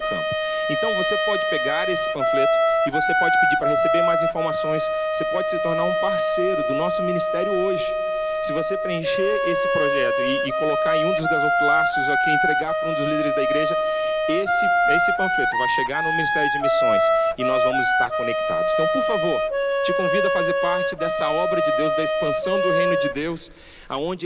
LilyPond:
\new Staff \with { instrumentName = "clarinet" } { \time 4/4 \tempo 4 = 83 dis''2. e''4 | fis''4 e''4 dis''2~ | dis''1~ | dis''8 cis''2 dis''4 f''8~ |
f''8 fis''4 dis''2~ dis''8 | f''4 fis''8 ais''8 gis''4 e''4 | dis''8 fis''8 dis''2 cis''4~ | cis''4 dis''2 cis''4 | }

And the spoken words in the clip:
campo. Então você pode pegar esse panfleto e você pode pedir para receber mais informações, você pode se tornar um parceiro do nosso ministério hoje. Se você preencher esse projeto e, e colocar em um dos gasofilácios aqui, entregar para um dos líderes da igreja, esse, esse panfleto vai chegar no Ministério de Missões e nós vamos estar conectados. Então, por favor, te convido a fazer parte dessa obra de Deus, da expansão do reino de Deus, aonde